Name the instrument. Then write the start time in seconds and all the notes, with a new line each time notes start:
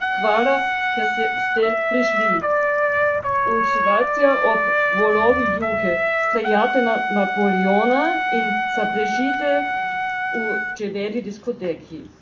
trumpet
0.00 F#5
1.61 E5
2.41 D5
3.23 C#5
4.00 D5
5.61 E5
6.43 F#5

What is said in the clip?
Hvala, ker ste prišli. Uživatja ob volovi juhe, stajate na Napoleona in zaprežite v čeveri diskoteki.